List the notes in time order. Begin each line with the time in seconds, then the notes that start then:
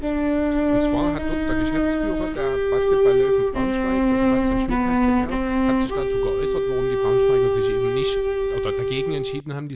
0.00 D4
1.17 D#4
2.36 G4
3.53 C4
4.68 B3
5.29 C4
5.89 G4